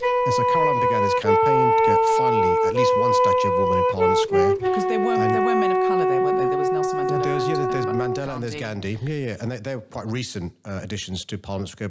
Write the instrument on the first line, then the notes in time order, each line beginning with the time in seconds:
saxophone
0.00 B4
1.23 A4
2.74 B4
3.96 A4
4.27 G4
4.59 F#4